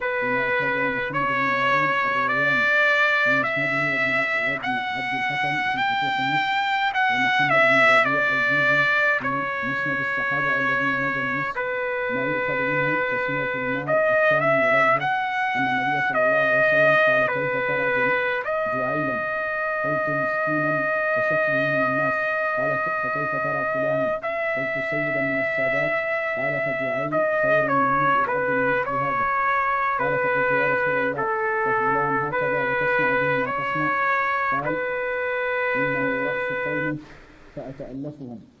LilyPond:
\new Staff \with { instrumentName = "trumpet" } { \time 4/4 \tempo 4 = 52 b'4 cis''4 d''4 e''4 | fis''4 g''4 fis''8 e''8 d''4 | cis''2 b'2 | dis''8 e''8 fis''4 dis''4 b'4 |
dis''1~ | dis''4 e''2~ e''8 dis''8 | cis''8 b'8 cis''4 b'4 a'4 | b'4 cis''4 b'2 | }